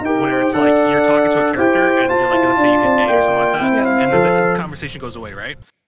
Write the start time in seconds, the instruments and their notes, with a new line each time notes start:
0.00 tuba D#4, trombone G4, horn A#4, trumpet G5
0.30 horn C5
0.53 tuba D4, trombone A4, horn D5, trumpet F#5
1.55 tuba E4, trombone G4, horn C5, trumpet G5
2.07 trombone F4, tuba F4, trumpet A5
2.31 tuba E4
2.57 tuba D4, horn D5
2.82 tuba C4
3.08 tuba A#3, trumpet G5
3.59 tuba C4, trombone E4, horn C5
3.84 trumpet F5
4.11 tuba F3, trombone A4